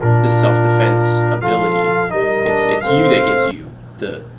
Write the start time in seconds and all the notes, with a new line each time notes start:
0.00 A#2 D4 F4 A#4
1.40 F3 F4 A4 F5
2.09 G3 D#4 A#4 D#5
2.47 D4
2.81 A3 C4 C5 F5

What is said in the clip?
the self defense ability. It's it's you that gives you the